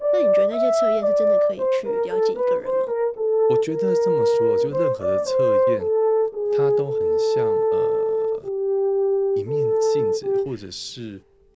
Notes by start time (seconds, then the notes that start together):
0.00 D5
0.52 E5
1.02 D5
1.57 C5
1.84 A#4
2.09 A4
2.35 B4
2.64 C5
2.87 A#4
3.16 A4
3.67 A#4
4.71 C5
5.00 D5
5.26 C5
5.78 A4
6.33 G#4
6.84 A4
8.43 G4
9.46 A4
10.22 G4